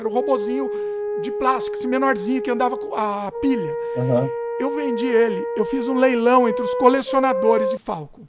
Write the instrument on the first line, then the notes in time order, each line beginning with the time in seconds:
horn
0.00 G#4
3.31 A#4
6.26 B4
7.05 C5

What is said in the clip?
Era o um robozinho de plástico, esse menorzinho que andava com a pilha. Uhum. Eu vendi ele. Eu fiz um leilão entre os colecionadores de Falco.